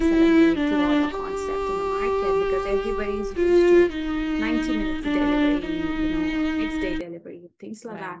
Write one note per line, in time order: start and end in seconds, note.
0.00 0.55 E4
0.55 1.11 D4
1.11 3.35 G4
3.36 3.89 F4
3.89 5.01 D#4
5.04 5.60 D4
5.62 7.01 D#4